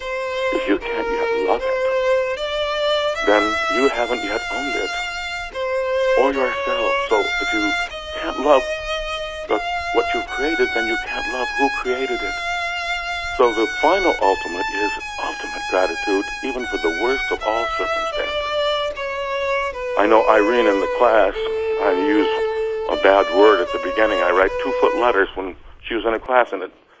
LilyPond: \new Staff \with { instrumentName = "violin" } { \time 4/4 \tempo 4 = 76 c''4 ais'4 c''4 d''4 | e''4 f''2 c''4 | cis''4 f''4 dis''2 | f''4 fis''4 gis''4 f''4~ |
f''4 fis''4 a''4 gis''4~ | gis''4 fis''4 e''4 d''4 | cis''4 b'2 a'4~ | a'4 d''4 cis''4 b'4 | }